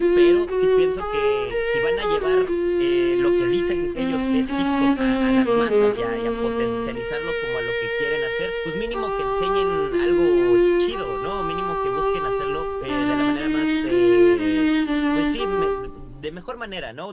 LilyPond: \new Staff \with { instrumentName = "viola" } { \time 4/4 \tempo 4 = 121 f'4 fis'4 gis'4 ais'4 | gis'8 fis'8 f'2. | c'4 cis'4 c'4 ais8 gis8 | ais2 ais'2~ |
ais'2 g'2 | f'2 g'2~ | g'2 d'4 dis'4 | f'4 dis'4 d'4 g'4 | }